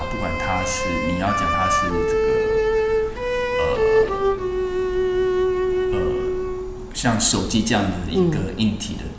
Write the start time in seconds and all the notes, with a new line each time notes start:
0.00 C5
1.26 D5
1.89 A4
3.16 B4
3.76 A4
4.08 G4
4.38 F#4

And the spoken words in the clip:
管它是你要讲它是这个，呃，呃，像手机这样的一个硬体的